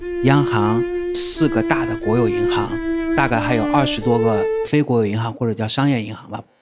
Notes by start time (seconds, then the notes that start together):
0.00 F4
1.36 E4
2.01 F4
2.68 E4
3.32 D4
4.01 A4